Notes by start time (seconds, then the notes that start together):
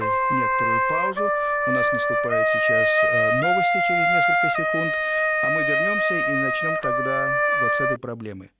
0.00 C5
1.15 D5
2.28 D#5
3.42 F5
4.54 D#5
6.82 D5